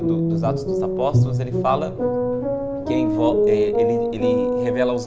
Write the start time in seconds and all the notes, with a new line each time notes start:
0.00 E3
0.45 C#3
0.65 F#3
1.13 B2
1.52 F#3
1.99 B3
2.41 C#4
2.86 D#4
3.30 G#3
3.72 A#3
4.20 B3